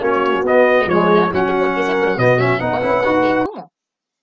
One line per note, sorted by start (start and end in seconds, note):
0.00 0.42 A#3
0.00 0.44 C#4
0.00 0.87 F#4
0.00 0.45 C#5
0.42 0.86 B3
0.42 0.90 B3
0.42 0.89 D#5
0.86 1.29 F3
0.86 1.32 G#3
0.86 1.29 G#4
0.86 1.32 C#5
1.29 2.17 F#3
1.29 2.17 C#4
1.29 1.72 F#4
1.29 2.18 F#5
1.75 2.17 A#4
2.17 2.60 B2
2.17 2.38 B3
2.17 2.60 F#4
2.17 2.39 D#5
2.38 2.59 C#4
2.38 2.59 E5
2.59 2.82 B3
2.59 2.81 D#4
2.59 3.46 B4
2.59 3.46 F#5
2.81 3.04 C#4
2.81 3.03 E4
3.04 3.46 D#4
3.04 3.46 F#4